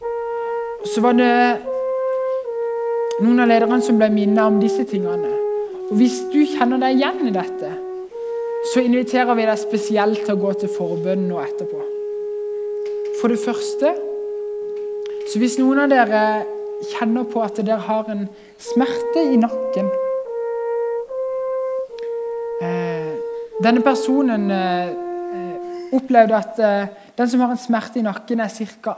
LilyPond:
\new Staff \with { instrumentName = "horn" } { \time 4/4 \tempo 4 = 74 ais'4 gis'4 c''4 ais'4 | gis'4 g'4 gis'4 fis'4~ | fis'2 ais'4 gis'4~ | gis'1~ |
gis'1~ | gis'2. ais'4 | c''4 ais'4 c''4 ais'4~ | ais'4 a'4 f'2 | }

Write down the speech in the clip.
Og Så var det noen av lederne som ble minnet om disse tingene. Og Hvis du kjenner deg igjen i dette, så inviterer vi deg spesielt til å gå til forbønn nå etterpå. For det første så Hvis noen av dere kjenner på at dere har en smerte i nakken eh, Denne personen eh, opplevde at eh, den som har en smerte i nakken, er ca.